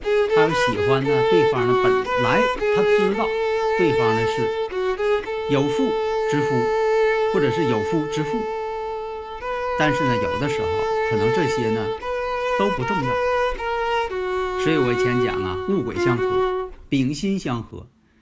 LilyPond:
\new Staff \with { instrumentName = "violin" } { \time 4/4 \tempo 4 = 115 gis'8 a'8 b'8 gis'8 a'4 fis'4 | b'4 gis'4 a'2~ | a'4 fis'8 gis'8 a'2~ | a'1~ |
a'2 b'2 | a'2. b'4~ | b'8 ais'8 b'4 ais'4 fis'4~ | fis'2~ fis'8 f'8 fis'4 | }